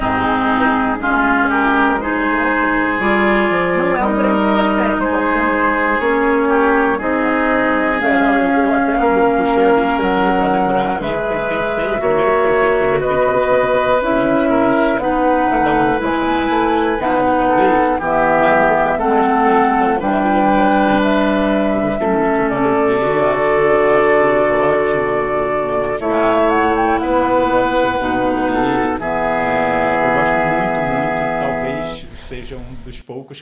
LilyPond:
<<
  \new Staff \with { instrumentName = "flute" } { \time 4/4 \tempo 4 = 60 gis'4. ais'8 c''4 d''4 | dis''4 c''4 cis''4 dis''4 | f''2 fis''4 e''4~ | e''4 dis''4 e''4 fis''4 |
gis''4 fis''4 e''4 fis''4 | g''4 e''4. d''4.~ | d''2 e''8 fis''16 g''16 fis''4~ | fis''4 e''2. | }
  \new Staff \with { instrumentName = "oboe" } { \time 4/4 dis'4 f'8 g'8 gis'2 | ais'4 gis'4. g'8 gis'4~ | gis'4 ais'2 b'4 | cis''4 b'4. ais'8 b'4~ |
b'4. a'8 g'4 a'4 | b'2 a'2~ | a'2 cis''4 b'4~ | b'8 a'8 gis'2. | }
  \new Staff \with { instrumentName = "clarinet" } { \time 4/4 c'4 cis'4 dis'4 f'4 | dis'2 cis'4 dis'4 | cis'2. gis'4 | fis'2 e'4 dis'4 |
e'4 dis'4 b4 c'4 | d'2 cis'4 fis'4~ | fis'2 e'2 | dis'4 b2. | }
  \new Staff \with { instrumentName = "bassoon" } { \time 4/4 gis,4 gis2 g8 f8 | g4 gis4 ais4 c'4 | cis'4 ais4 fis4 gis4 | ais4 b4 cis'4 b8 a8 |
gis8 a8 b4 e4 a4 | g2 a4 d4~ | d2 a4 b4 | b,4 e2. | }
>>